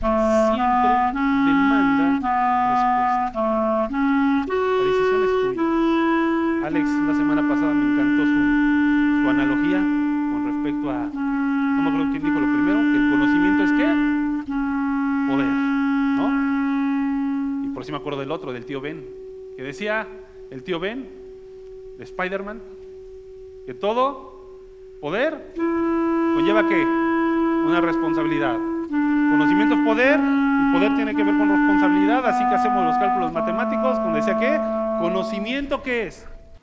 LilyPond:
\new Staff \with { instrumentName = "clarinet" } { \time 4/4 \tempo 4 = 54 a8 b8 cis'4 b4 a8 cis'8 | fis'4 e'4 d'2~ | d'2 cis'4 d'4~ | d'4 cis'2. |
fis'1~ | fis'2. e'4~ | e'2 d'4 cis'4 | d'4 b4 a2 | }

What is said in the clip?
siempre demanda respuesta. La decisión es tuya. Alex la semana pasada me encantó su, su analogía con respecto a no me acuerdo quién dijo lo primero, que el conocimiento es qué? Poder, ¿no? Y por si me acuerdo del otro, del tío Ben, que decía el tío Ben de Spider-Man, que todo poder conlleva qué? Una responsabilidad. Conocimiento es poder y poder tiene que ver con responsabilidad, así que hacemos los cálculos matemáticos, cuando decía que conocimiento qué es?